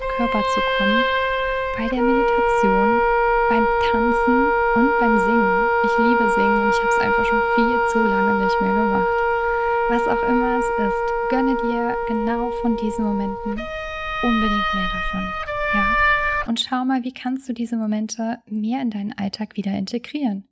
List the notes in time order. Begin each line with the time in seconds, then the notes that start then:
0.00 C5
1.96 A#4
13.56 D#5
15.46 D5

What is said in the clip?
Körper zu kommen. Bei der Meditation, beim Tanzen und beim Singen. Ich liebe Singen und ich habe es einfach schon viel zu lange nicht mehr gemacht was auch immer es ist, gönne dir genau von diesen Momenten unbedingt mehr davon. Ja, und schau mal, wie kannst du diese Momente mehr in deinen Alltag wieder integrieren?